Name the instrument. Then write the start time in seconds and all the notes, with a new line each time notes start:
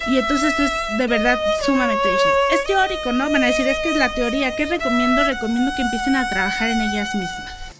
violin
0.00 E5
1.08 D#5
1.60 C#5
2.65 D#5
4.80 E5
5.31 F#5